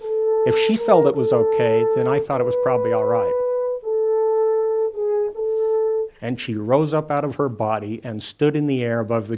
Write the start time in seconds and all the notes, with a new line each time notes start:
0.00 A4
0.77 A#4
1.13 A4
2.32 B4
3.83 A4
4.93 G#4
5.35 A4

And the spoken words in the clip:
if she felt it was okay, then I thought it was probably all right. And she rose up out of her body and stood in the air above the